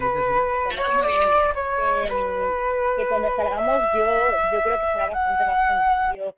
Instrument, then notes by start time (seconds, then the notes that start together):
flute
0.00 B4
0.77 C#5
1.02 D5
1.54 C#5
2.08 B4
3.56 E5
5.12 F#5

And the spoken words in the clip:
dices, Silvia? Que cuando- Las dos me vienen bien. que, que cuando salgamos yo yo creo que será bastante más sencillo